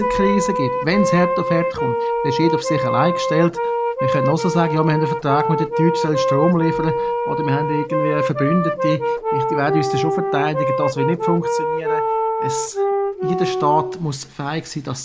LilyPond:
\new Staff \with { instrumentName = "saxophone" } { \time 4/4 \tempo 4 = 137 b'2 c''2 | ais'2 c''2 | ais'4 c''4 ais'2 | a'4 ais'4 c''4 ais'4~ |
ais'2 c''4 d''4 | c''8 ais'8 a'4 g'2 | c''4 ais'8 a'8 ais'4 a'4~ | a'4 g'4 fis'2 | }